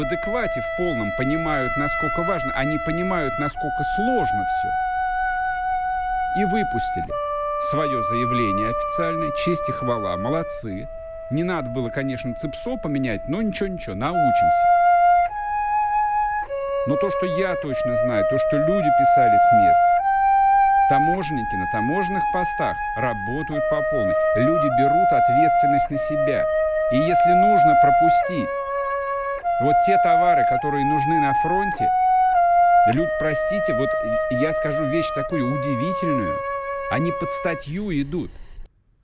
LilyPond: \new Staff \with { instrumentName = "flute" } { \time 4/4 \tempo 4 = 51 e''2. fis''4~ | fis''2 d''2~ | d''4 e''2. | f''4 gis''4 cis''4 dis''4 |
f''4 g''4 gis''2 | dis''4 f''4 dis''4 f''4 | cis''4 f''4 gis''4 fis''8 f''8 | dis''2 cis''2 | }